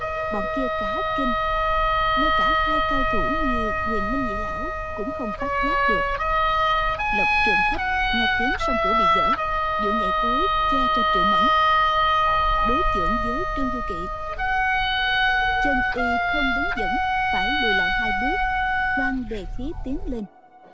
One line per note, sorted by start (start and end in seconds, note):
0.00 5.38 D#5
5.38 6.18 C#5
6.18 6.98 D#5
6.98 7.77 G#5
7.77 8.57 F#5
8.59 9.37 E5
9.37 14.37 D#5
14.37 15.96 F#5
15.96 16.75 F5
16.75 19.15 F#5